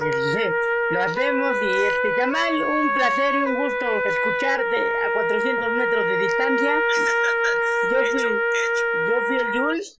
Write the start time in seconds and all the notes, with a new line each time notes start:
0.00 A#4
1.15 B4
2.30 C#5
3.45 B4
4.57 A#4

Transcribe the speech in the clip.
Este, lo hacemos y este, Yamal, un placer y un gusto escucharte a 400 metros de distancia. Yo fui, yo fui el Jules.